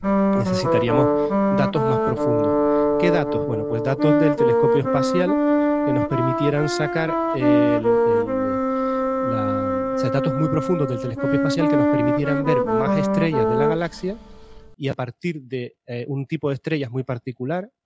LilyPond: \new Staff \with { instrumentName = "bassoon" } { \time 4/4 \tempo 4 = 140 g4 fis8 e8 d4 g4 | a4 d2.~ | d4~ d16 d'4 ais4 c'8.~ | c'16 d'2 e'4 f'8.~ |
f'8 e'8. d'4 ais4 c'8.~ | c'1~ | c'2 cis'4 d'4~ | d'8 cis'8 b8 a8 g4 a4 | }